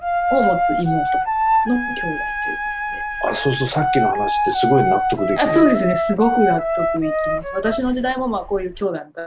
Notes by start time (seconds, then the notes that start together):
0.00 F5
0.83 F#5
1.25 A5
1.66 G#5
3.74 F#5
4.12 G#5
4.53 F#5
5.16 E5
5.36 D#5
5.74 E5
6.18 F#5
6.58 E5
7.00 D#5
7.42 C#5
7.63 D#5
7.70 E5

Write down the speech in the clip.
を持つ妹の兄弟ということで。あそうするとさっきの話ってすごい納得できる。あそうですね、すごく納得いきます。私の時代もまあこういう兄弟の